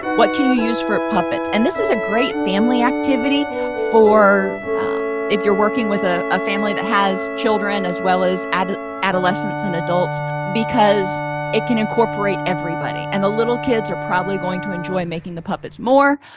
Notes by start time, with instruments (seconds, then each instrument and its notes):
0.00 tuba D#4, trombone F#4, horn B4, trumpet F#5
0.57 tuba E4, trombone E4, trumpet G#5
1.74 tuba C#4, horn A4, trumpet E5
2.30 trombone D4, tuba D4, trumpet F#5
3.20 tuba C#4
3.48 tuba B3, horn B4
3.74 tuba A3
4.03 tuba G3, trumpet E5
4.61 tuba A3, trombone C#4, horn A4
9.09 tuba D3, trombone D4, trumpet F#5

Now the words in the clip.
What can you use for puppets? And this is a great family activity for uh, if you're working with a, a, family that has children as well as ad- adolescents and adults because it can incorporate everybody. And the little kids are probably going to enjoy making the puppets more